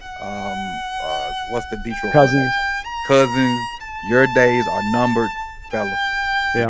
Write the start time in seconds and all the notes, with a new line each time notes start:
0.00 F#5
1.89 G5
2.84 A#5
3.80 A5
5.70 G5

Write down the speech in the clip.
um, uh, what's the Detroit Cousins? Cousins, your days are numbered, fellas. Yeah.